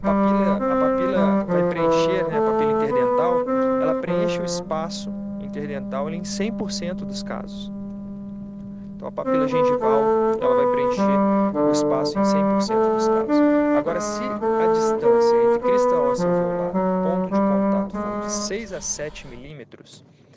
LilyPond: \new Staff \with { instrumentName = "bassoon" } { \time 4/4 \tempo 4 = 104 g4 c'4 g8 f8 e4 | a4 b4 c'4 f4 | g1~ | g1 |
c'8 b8 a4 b4 g4 | d4 g4 a4 d'4 | gis4 a4 ais4 b4 | f4 fis4 g4 gis4 | }